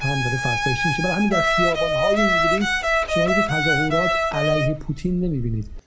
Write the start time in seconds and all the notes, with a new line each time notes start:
0.00 G#5
1.30 E5
1.74 D#5
2.16 E5
2.61 F#5
2.82 E5
3.08 D#5
3.27 E5
3.48 F#5
3.90 E5
4.33 D#5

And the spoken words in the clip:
هم داره فرسایشی میشه. برای همین در خیابانهای انگلیس شما دیگه تظاهرات علیه پوتین نمی‌بینید.